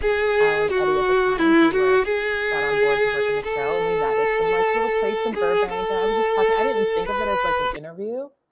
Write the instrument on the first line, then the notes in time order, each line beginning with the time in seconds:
violin
0.01 G#4
0.70 F#4
1.39 E4
1.71 F#4
2.05 G#4
3.43 A4
5.34 G#4
5.69 A4
7.05 B4